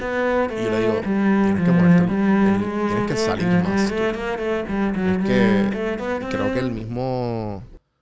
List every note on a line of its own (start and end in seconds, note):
0.00 0.49 B3
0.49 1.02 A3
1.05 1.57 G3
1.57 2.08 F3
2.08 2.59 G3
2.59 3.09 G#3
3.09 3.35 A3
3.39 3.65 F3
3.65 3.89 G3
3.89 4.14 A3
4.14 4.38 A#3
4.38 4.64 A3
4.68 4.94 G3
4.95 5.19 F#3
5.19 5.72 G3
5.73 5.98 A3
5.98 6.21 B3
6.21 6.73 C4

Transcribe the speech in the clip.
y yo le digo, tienes que ponerte el, el- tienes que salir más tú. Tienes que, y creo que el mismo